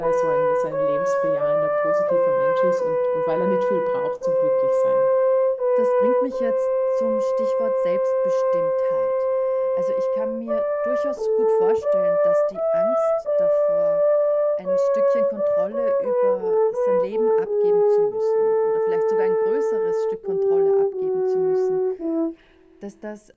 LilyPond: \new Staff \with { instrumentName = "horn" } { \time 4/4 \tempo 4 = 86 b'4 cis''4 d''4 c''4 | b'2 c''2 | b'4 c''2.~ | c''2. d''4 |
a'4 d''4 e''4 d''4~ | d''4 cis''4 d''8 cis''8 b'8 a'8 | b'8 a'8 gis'4 a'2~ | a'4 g'4 fis'4. e'8 | }